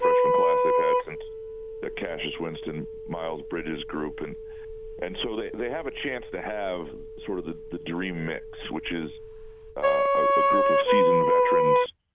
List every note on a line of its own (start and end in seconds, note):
0.00 1.03 B4
1.03 9.80 A4
9.80 10.84 C#5
10.85 11.86 B4